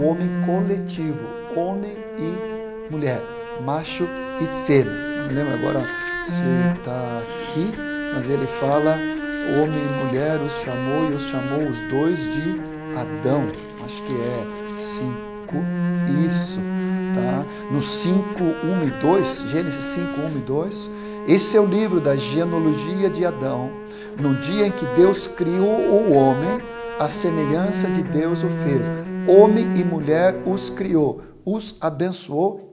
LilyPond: \new Staff \with { instrumentName = "cello" } { \time 4/4 \tempo 4 = 62 f4 ais4 a4 ais4 | c'4 d'8 dis'8 f'8 f8 ais4 | d'8 ais8 dis'8 d'8 c'8 ais8 c'8 cis'8 | dis'4 dis4 gis2 |
f4 fis4 gis4 ais8 c'8 | cis'4 gis2.~ | gis4 cis'8 b8 ais4 b8 ais8 | gis8 fis8 e4 fis4 b,4 | }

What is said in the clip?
homem coletivo, homem e mulher, macho e fêmea. Não me lembro agora se está aqui, mas ele fala: homem e mulher os chamou e os chamou os dois de Adão, acho que é 5, isso, tá? No 5, 1 e 2, Gênesis 5, 1 e 2, esse é o livro da genealogia de Adão. No dia em que Deus criou o homem, a semelhança de Deus o fez. Homem e mulher os criou, os abençoou